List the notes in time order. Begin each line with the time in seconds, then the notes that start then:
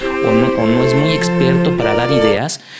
0.00 C4 E4 G4 C5
0.58 A3 A4
1.17 F3 F4
1.79 A#3 A#4 D5
2.07 A4